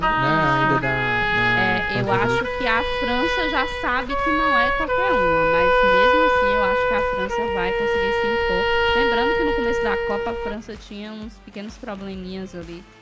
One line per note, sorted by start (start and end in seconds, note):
0.01 0.81 D#4
0.81 2.03 G#4
2.06 2.43 A#4
2.43 4.05 B4
4.08 4.87 C#5
4.87 7.29 B4
7.29 10.53 A#4